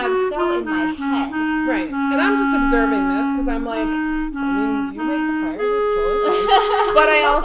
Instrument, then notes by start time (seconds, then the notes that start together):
clarinet
0.00 F#4
0.35 F4
0.62 D#4
0.97 C#4
1.28 D#4
1.88 C#4
3.70 D#4
4.31 C#4
4.95 D#4
5.55 G#4